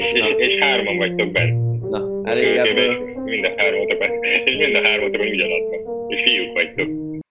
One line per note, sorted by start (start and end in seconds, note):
0.00 0.21 A#3
0.22 0.43 A3
0.43 0.88 G3
0.88 1.33 F3
1.36 1.81 A#2
1.82 2.25 G3
2.25 2.70 A3
2.70 3.15 B3
3.15 3.38 C4
3.38 3.60 A#3
3.60 4.05 A3
4.06 4.51 A#3
4.53 4.98 G#3
4.98 5.42 G3
5.42 5.85 A3
5.85 6.75 A#3
6.77 7.21 D#3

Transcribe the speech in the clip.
És, és, és, hárman vagytok bent. Na, elég ebből. És mind a hármatokon, és mind a hármatokon ugyanaz van. És fiúk vagytok.